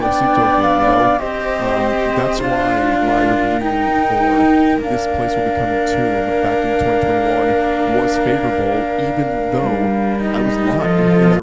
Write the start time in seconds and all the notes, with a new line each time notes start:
0.00 B3 D4 D5 G5
0.62 F5
1.19 C4 G4 C5 D#5
2.41 D4 F4 F5
3.00 A#4
3.59 D#4 G5
4.78 A#3 D4 F5
9.62 G3
10.19 D#4 D#5
10.79 F3 F4 A4